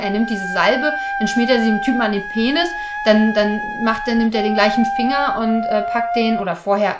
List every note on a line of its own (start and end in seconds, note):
0.00 2.13 G5
2.13 4.27 G#5
4.32 5.40 G5
5.40 6.44 F5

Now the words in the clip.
Er nimmt diese Salbe, dann schmiert er sie dem Typen an den Penis, dann dann macht er nimmt er den gleichen Finger und äh, packt den oder vorher